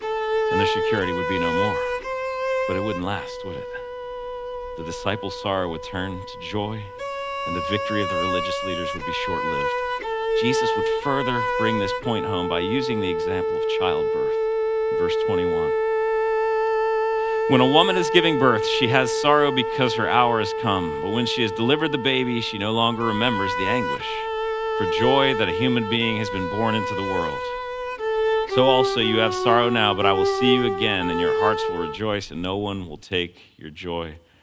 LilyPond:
\new Staff \with { instrumentName = "violin" } { \time 4/4 \tempo 4 = 60 a'4 b'4 c''4 b'4~ | b'2. cis''4~ | cis''4 b'4 a'4 b'4 | a'1~ |
a'1~ | a'2. b'4 | a'2 b'2 | a'8 g'8 fis'4 g'4 a'4 | }